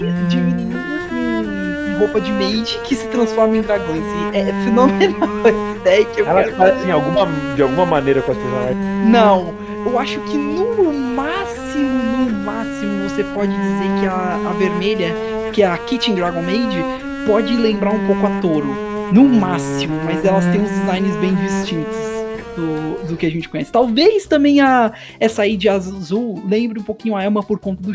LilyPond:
\new Staff \with { instrumentName = "cello" } { \time 4/4 \tempo 4 = 83 f4 f'8 e'8 d'4 c'8 ais8 | a4 ais8 gis8 g4 gis4 | ais4 c'4 cis'8 c'8 ais8 gis8 | g4 gis2 ais4 |
c'4 cis'4. g4 gis8~ | gis8 a4 ais4 c'4 cis'8~ | cis'8 g4 gis4 cis4 dis8 | f8 g8 gis8 g8 a4 ais4 | }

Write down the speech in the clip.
de menininhas em, em roupa de maid que se transformam em dragões. E é fenomenal esse deck. Eu Elas quero parecem alguma, de alguma maneira com as personagens. não, eu acho que no máximo, no máximo, você pode dizer que a, a vermelha, que é a Kitchen Dragon Maid, pode lembrar um pouco a Toro. No máximo, mas elas têm uns designs bem distintos do, do que a gente conhece. Talvez também a essa aí de azul lembre um pouquinho a Elma por conta do